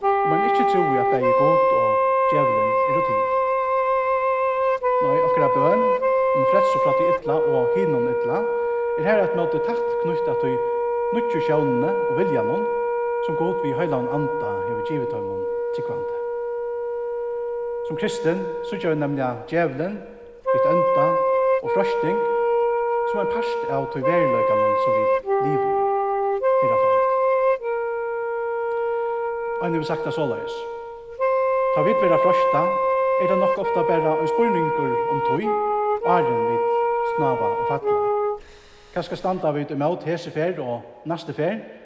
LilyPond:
\new Staff \with { instrumentName = "saxophone" } { \time 4/4 \tempo 4 = 50 g'4 c''2. | b'4 c''4 ais'2~ | ais'1~ | ais'1~ |
ais'4 c''4 ais'2 | c''4 g'4 c''4 ais'4~ | ais'2 c''2 | ais'4. gis'8 ais'4. gis'8 | }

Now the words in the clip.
og man ikke tror at begge god og djevlen er til. Nei, akkurat bøn om frestur fra de ytla og hinnom ytla, er her at møte tatt knyttet til nutju sjånene og viljanen som god vi høyland anda hever givet høymon tikkvante. Som kristen så gjør vi nemlig djevlen, hitt ønta og frøsting, som en parst av tog veriløykanon som vi lever i, her av folk. Og vi sagt det såleis. Ta vidt vera frøsta, er det nok ofta bare en spurningur om tog, åren vid snava og fatla. Kanskje standa vid imot hese fer og neste fer,